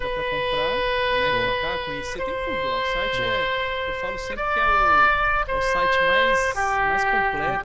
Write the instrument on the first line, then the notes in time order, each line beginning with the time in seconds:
oboe
0.00 B4
2.18 C5
4.36 D5
5.47 C5
6.55 G4